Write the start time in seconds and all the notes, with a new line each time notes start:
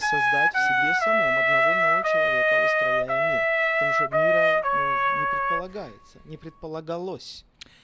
0.00 G#5
0.53 F#5
1.00 E5
2.03 D#5
3.08 E5
4.11 D#5
4.62 C#5